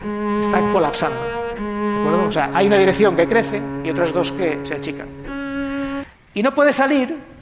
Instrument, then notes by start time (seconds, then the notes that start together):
cello
0.02 G#3
0.78 A#3
1.58 G#3
2.32 C#3
5.27 C#4